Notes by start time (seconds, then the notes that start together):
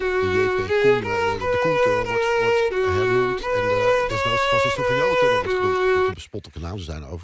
0.00 F#4
0.68 G#4
1.03 A#4
1.40 B4
2.04 A#4
2.71 F#4
3.42 B4
4.09 C#5
4.75 B4
5.45 F#4